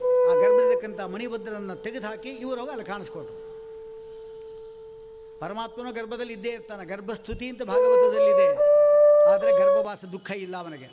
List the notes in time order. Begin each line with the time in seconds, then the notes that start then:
0.00 B4
0.81 A4
7.70 B4
8.13 C#5
8.56 D5
9.40 C#5